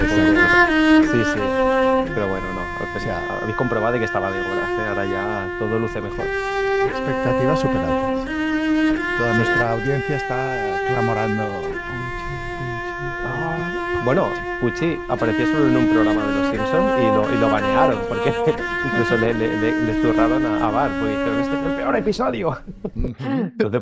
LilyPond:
\new Staff \with { instrumentName = "cello" } { \time 4/4 \tempo 4 = 87 dis'8 f'8 dis'8 d'8 c'4 f'4~ | f'1~ | f'4 g'4 c'2 | dis'4 f'4 g'2~ |
g'4 f'2.~ | f'2 dis'4. cis'8 | c'4 cis'8 c'8 ais4 f'4 | dis'2 cis'2 | }